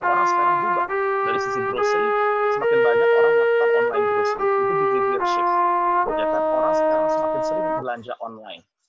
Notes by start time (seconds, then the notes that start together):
0.02 F4
0.88 G4
1.77 G#4
2.61 A#4
3.93 G#4
4.38 G4
5.19 F4
6.08 D#4